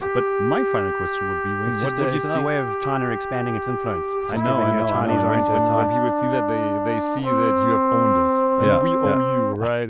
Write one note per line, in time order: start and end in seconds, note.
0.00 4.34 G4
4.35 5.05 E4
5.05 7.22 D4
7.22 9.56 C4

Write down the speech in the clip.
But my final question would be, Wayne, It's what just a, would you it's see? another way of China expanding its influence. It's I know, I giving you know, know. When, when, when people see that, they they see that you have owned us, and Yeah, we owe yeah. you, right?